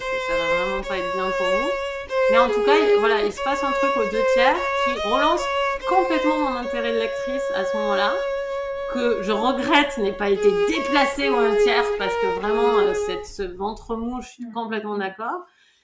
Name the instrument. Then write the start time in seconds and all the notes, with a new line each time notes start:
violin
0.00 C5
0.83 C#5
2.09 C5
2.48 G#4
3.36 C#5
4.12 C5
4.55 C#5
4.96 D#5
5.37 C#5
5.80 C5
6.62 C#5
10.34 G#4
10.73 C#5
11.20 G#4
11.98 A#4
12.43 G#4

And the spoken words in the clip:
ça, va vraiment pas être bien pour vous. Mais en tout cas il, voilà il se passe un truc aux deux tiers qui relance complètement mon intérêt de lectrice à ce moment-là que je regrette n'ait pas été déplacé au un tiers parce que vraiment euh, cette ce ventre mou je suis complètement d'accord